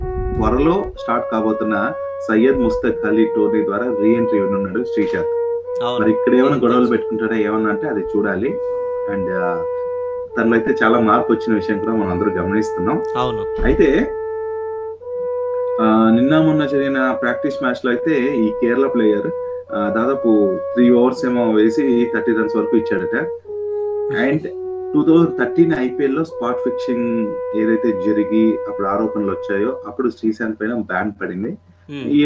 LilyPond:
\new Staff \with { instrumentName = "horn" } { \time 4/4 \tempo 4 = 64 fis'4 cis''4. b'8 ais'4 | b'4 ais'4 b'4 a'4~ | a'4 b'2 a'4~ | a'1 |
b'4 cis''2 b'4~ | b'4 cis''4. b'8 ais'4~ | ais'4 gis'4 fis'2 | b'1 | }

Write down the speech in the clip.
త్వరలో స్టార్ట్ కాబోతున్న సయ్యద్ ముస్తక్ అలీ టోర్నీ ద్వారా రీఎంట్రీ ఉన్నాడు శ్రీశాంత్. మరి ఇక్కడ ఏమైనా గొడవలు పెట్టుకుంటాడా ఏమన్నా అంటే అది చూడాలి. అండ్ తనలో అయితే చాలా మార్పు వచ్చిన విషయం కూడా మనం అందరూ గమనిస్తున్నాం. అవును. అయితే నిన్న మొన్న జరిగిన ప్రాక్టీస్ మ్యాచ్లో అయితే ఈ కేరళ ప్లేయర్ దాదాపు త్రీ ఓవర్స్ ఏమో వేసి థర్టీ రన్స్ వరకు ఇచ్చాడట. అండ్ టూ థౌజండ్ థర్టీన్ ఐపీఎల్లో స్పాట్ ఫిక్సింగ్ ఏదైతే జరిగి అప్పుడు ఆరోపణలు వచ్చాయో అప్పుడు శ్రీశాంత్ పైన బ్యాన్ పడింది.